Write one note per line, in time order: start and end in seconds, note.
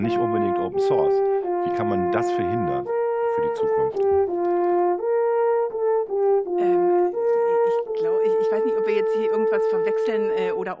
0.02 0.72 F4
0.72 1.43 G4
1.43 2.85 F4
2.85 3.57 A#4
3.57 3.93 A4
3.94 4.27 G4
4.27 4.98 F4
4.98 5.70 A#4
5.70 6.06 A4
6.08 6.44 G4
6.45 7.13 F4
7.13 7.84 A#4
7.86 10.72 A4